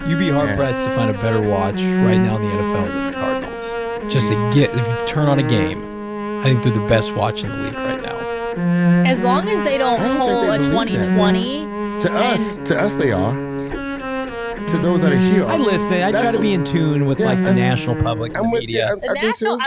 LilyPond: \new Staff \with { instrumentName = "cello" } { \time 4/4 \tempo 4 = 105 cis'4 c'4 ais8 gis8 fis4 | gis4 cis'8 c'8 ais4 gis4 | ais4 dis4 gis2~ | gis4 cis'8 c'8 ais4 f4 |
fis8 gis8 ais8 c'8 cis'4 fis4 | gis2 cis2 | cis'8 c'8 ais8 gis8 fis4 gis4 | cis2 fis4 dis4 | }